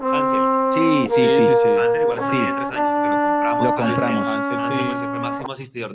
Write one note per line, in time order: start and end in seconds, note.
0.00 1.08 C4
1.08 2.17 A#3
2.19 2.73 C#4
2.74 3.80 D4
3.80 5.43 C#4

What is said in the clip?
Hansel. Sí, sí, sí. Hansel igual está Sí. tiene tres años porque lo compramos. Lo Hansel- compramos. Hansel, Hansel, sí. pues se fue máximo asistidor.